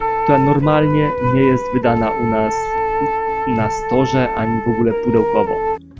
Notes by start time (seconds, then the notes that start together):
0.00 A4
0.61 B4
1.82 A4
4.89 A#4
5.46 A4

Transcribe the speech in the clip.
która normalnie nie jest wydana u nas na storze ani w ogóle pudełkowo.